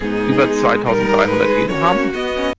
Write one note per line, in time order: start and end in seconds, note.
0.00 0.43 G#2
0.00 0.82 B3
0.00 0.84 D#4
0.00 0.85 G#4
0.43 0.86 G#3
0.84 1.26 G3
0.84 1.69 D#4
0.84 1.47 A#4
0.84 1.26 A#4
1.26 1.69 G#3
1.26 1.67 B4
1.47 1.69 G#4
1.67 2.13 A#3
1.67 2.12 C#4
1.67 2.53 F#4
1.67 2.10 C#5
2.13 2.35 B3
2.13 2.53 B3
2.13 2.53 D#5
2.35 2.53 C#4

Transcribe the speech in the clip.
über 2300 Elo haben.